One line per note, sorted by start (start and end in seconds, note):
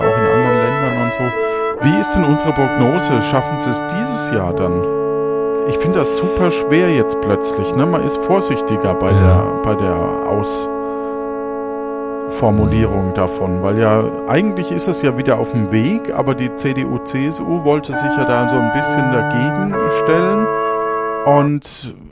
0.00 0.44 A3
0.00 0.90 A4
0.00 0.44 C#5
0.00 1.76 E5
0.44 0.88 B3
0.44 0.89 B4
0.88 1.32 C#4
0.88 1.77 E4
0.88 21.48 A4
1.32 1.77 A3
1.77 4.46 D4
1.77 2.67 D4
1.77 4.44 F#5
2.67 4.46 D3
4.44 17.91 A3
4.44 17.90 C#4
4.44 17.87 E5
17.91 19.69 D4
17.91 18.80 D4
17.91 19.70 F#5
18.80 19.70 D3
19.69 21.48 A3
19.69 21.48 E4
19.69 21.48 C#5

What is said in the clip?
auch in anderen Ländern und so. Wie ist denn unsere Prognose? Schaffen sie es dieses Jahr dann? Ich finde das super schwer jetzt plötzlich. Ne? Man ist vorsichtiger bei ja. der bei der Ausformulierung mhm. davon, weil ja eigentlich ist es ja wieder auf dem Weg, aber die CDU CSU wollte sich ja da so ein bisschen dagegen stellen und